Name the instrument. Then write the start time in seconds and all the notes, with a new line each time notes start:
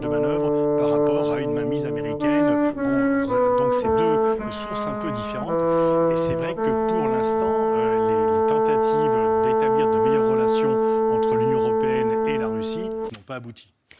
bassoon
0.00 D3
2.18 D4
2.75 C#4
3.27 B3
3.81 A3
4.38 G#3
5.45 E3
6.55 A3